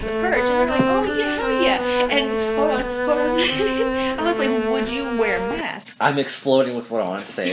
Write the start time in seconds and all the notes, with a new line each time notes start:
0.01 A3
0.33 B3
0.68 C4
1.06 D4
1.41 C4
1.76 B3
2.09 A3
2.81 B3
3.48 C4
4.18 A3
4.87 A#3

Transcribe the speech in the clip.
in the purge?" And they're like, "Oh yeah, hell yeah!" And hold on, hold on. I was like, "Would you wear masks?" I'm exploding with what I want to say